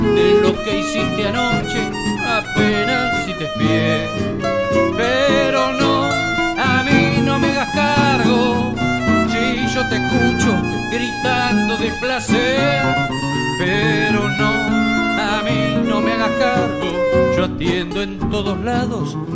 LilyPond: \new Staff \with { instrumentName = "violin" } { \time 4/4 \tempo 4 = 110 gis'4 dis''4. f''8 fis''8 ais''8 | gis''8 fis''8 f''4 dis''2 | cis''4 dis''2 f''4 | g''4 gis''2. |
f''8 e''8 f''8 g''2 gis''8~ | gis''2~ gis''8 g''8 f''4 | ais''4 gis''4 fis''4 f''4 | dis''4 cis''2 c''4 | }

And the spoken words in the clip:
de lo que hiciste anoche, apenas si te espié. Pero no, a mí no me hagas cargo, yo te escucho gritando de placer. Pero no, a mí no me hagas cargo, yo atiendo en todos lados